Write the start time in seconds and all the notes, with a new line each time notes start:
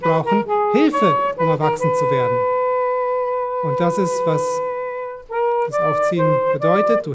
0.01 B4
0.23 A#4
0.45 G#4
0.90 C#5
1.36 B4
1.59 A#4
1.78 B4
5.29 A#4
5.70 D5
6.15 C5
6.58 D5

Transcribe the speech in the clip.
brauchen Hilfe, um erwachsen zu werden. Und das ist, was das Aufziehen bedeutet. Du